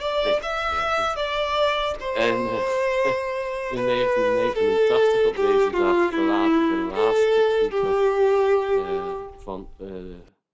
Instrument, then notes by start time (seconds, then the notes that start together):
violin
0.00 D5
0.42 E5
1.16 D5
2.00 C5
3.76 B4
4.55 A4
5.36 G4
5.73 F4
6.12 E4
6.95 A4
7.70 G4